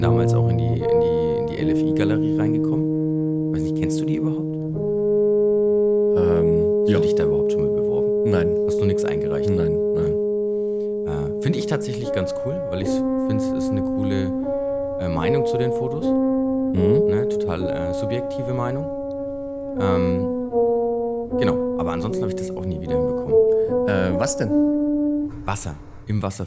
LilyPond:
\new Staff \with { instrumentName = "tuba" } { \time 4/4 \tempo 4 = 76 ais,4 ais4 dis2~ | dis2 gis2~ | gis1~ | gis2.~ gis16 cis'8.~ |
cis'16 c'2 cis'4 ais8.~ | ais16 c'4 gis4 cis'4.~ cis'16~ | cis'4 b4 ais4 b4 | fis4 b8 a8 b8 cis'8 d'4 | }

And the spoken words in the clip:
damals auch in die, in die, in die LFI-Galerie reingekommen. Weiß nicht, kennst du die überhaupt? Ähm, Hast du dich da überhaupt schon mal beworben? Nein, Hast du nichts eingereicht? nein, nein. Äh, finde ich tatsächlich ganz cool, weil ich finde, es ist eine coole äh, Meinung zu den Fotos. Ne? Total äh, subjektive Meinung. Ähm, genau, aber ansonsten habe ich das auch nie wieder hinbekommen. Äh, was denn? Wasser, im Wasser